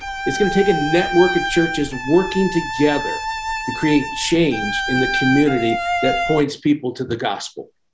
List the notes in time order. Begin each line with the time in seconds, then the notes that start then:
0.00 G5
1.91 A5
4.50 G5
5.46 F5